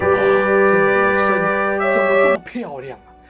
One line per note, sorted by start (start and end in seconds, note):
0.00 2.35 G3
0.00 2.35 G4
0.00 1.80 B4
0.00 1.79 D5
1.79 2.35 C#5
1.79 2.35 E5